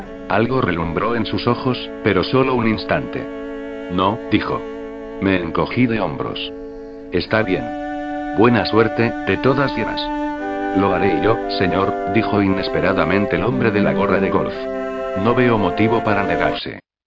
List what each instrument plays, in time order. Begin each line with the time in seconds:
0.00 cello A3 C#4, horn A4, flute E5
7.27 cello D4, flute F#5
9.34 flute A5
10.37 cello B3, horn G4, flute G5
11.42 flute F5
12.45 cello C4, flute E5
13.48 cello G3 B3, flute D5
14.53 cello C4, flute E5
15.54 cello A3, horn A4, flute F5
16.05 cello B3 D4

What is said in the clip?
Algo relumbró en sus ojos, pero solo un instante. No, dijo. Me encogí de hombros. Está bien. Buena suerte, de todas llenas. Lo haré yo, señor, dijo inesperadamente el hombre de la gorra de golf. No veo motivo para negarse.